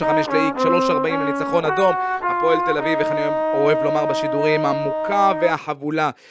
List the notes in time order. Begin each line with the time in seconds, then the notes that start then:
0.00 D#4
0.28 C#4
0.55 C4
1.07 C#4
1.68 F#4
2.21 F4
2.78 D#4